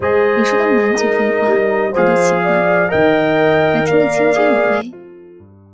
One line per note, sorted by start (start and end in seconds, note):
0.00 1.45 G#3
0.00 0.95 G#4
0.00 0.95 C5
0.00 1.95 D#5
0.95 1.92 D#4
0.95 1.91 A#4
1.46 1.94 G3
1.91 2.91 F3
1.91 2.88 G#4
1.91 2.40 C5
1.91 2.91 F5
2.43 2.90 D5
2.88 3.88 D#3
2.88 4.33 A#4
2.88 3.87 D#5
2.88 3.86 G5
3.86 4.81 A#3
3.86 4.81 D5
3.86 4.81 F5
4.35 4.81 G#4